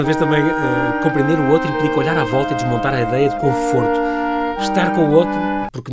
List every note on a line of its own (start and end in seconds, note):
0.00 3.40 D#4
0.00 0.57 D#4
0.00 1.13 A#4
0.00 2.27 G5
0.59 1.15 D4
1.13 1.71 C4
1.13 3.39 C5
1.71 2.28 A#3
2.30 3.40 G#3
2.30 4.54 F5
3.40 4.54 A#3
3.40 4.56 D4
3.40 5.10 A#4
4.54 5.69 G3
4.54 5.08 D#4
4.54 5.11 G5
5.08 5.65 D4
5.08 5.66 B4
5.08 5.69 G#5